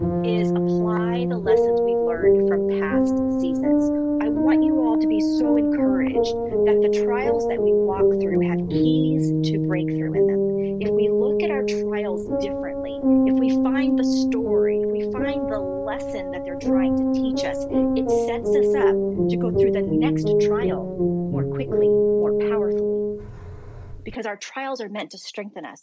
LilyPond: \new Staff \with { instrumentName = "tuba" } { \time 4/4 \tempo 4 = 83 f2 ais4 g4 | c'4 d'4 dis'4. d'8 | c'8 ais8 gis4 ais8 gis8 g8 f8 | dis2 g4 gis4~ |
gis4 cis'4 c'2 | gis4 cis'2 c'4 | cis'8 c'8 ais8 gis8 g8 f8 g8 dis8 | gis8 fis8 f8 cis8 gis2 | }